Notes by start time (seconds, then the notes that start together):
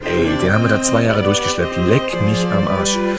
0.01 C3 D#4 C5 G5
0.23 D4 D5
0.53 C4 D#5
1.05 B3 G4 D5
1.57 C4 C5 D#5
2.08 F3 G#4 D5
2.64 G3 G4 B4
2.93 F4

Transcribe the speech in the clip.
Ey, den haben wir da zwei Jahre durchgeschleppt. Leck mich am Arsch.